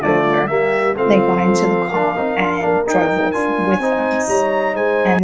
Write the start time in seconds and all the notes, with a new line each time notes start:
0.00 D3 A3 F4 D5
0.47 G3 A#3 G4 E5
0.95 A3 C4 F4 F5
1.41 F3 A4
1.91 A#3 D4 A#4
2.15 C4 D#4
2.36 D4 F4
2.61 A#3 D4
2.86 D#4 G5
3.31 D4 F4 G#5
3.78 C4 D#4 C5
4.28 G3 C#5 A#5
4.74 G#3 C5 G#5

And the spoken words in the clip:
over. They got into the car and drove off with us. And